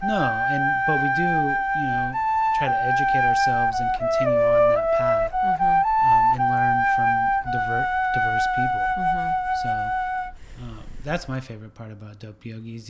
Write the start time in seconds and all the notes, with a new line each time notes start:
0.00 G5
2.12 A5
2.65 G5
3.71 F#5
3.99 E5
4.25 D5
4.75 E5
5.30 F#5
5.58 G5
5.83 A5
6.37 G5
7.44 F#5